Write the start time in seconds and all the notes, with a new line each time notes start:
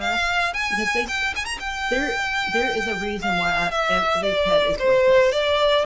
0.00 F5
0.53 G#5
1.07 G5
1.35 G#5
1.45 A#5
1.59 G5
3.22 F5
3.71 E5
4.22 D5
4.79 C5
5.32 D5